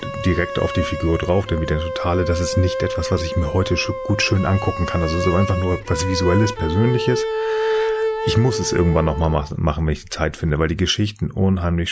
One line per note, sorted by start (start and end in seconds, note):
0.00 1.45 C#5
1.45 4.35 C5
4.35 5.81 C#5
5.85 6.55 B4
6.55 9.48 A4